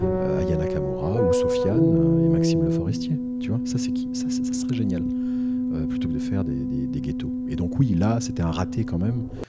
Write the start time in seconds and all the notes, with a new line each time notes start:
0.00 F#3
1.14 B3
1.71 E3
2.85 B3